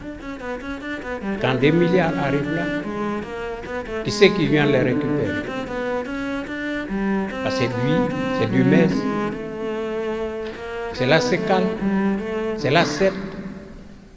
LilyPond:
\new Staff \with { instrumentName = "cello" } { \time 4/4 \tempo 4 = 148 d'8 cis'8 b8 cis'8 d'8 b8 g8 a8 | b4 cis'4 d'4 gis4 | ais4 b8 a8 gis4 a4 | d4 d'8 c'8 b4 cis'4 |
d'4 g4 c'4 b4 | c'4 fis4 gis4 a4~ | a2 ais4 b4 | a4 g4 a4 d4 | }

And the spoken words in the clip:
Quand des milliards arrivent là, qui c'est qui vient les récupérer? Ah, C'est lui, c'est du MES, c'est la SECAL, c'est la CEP.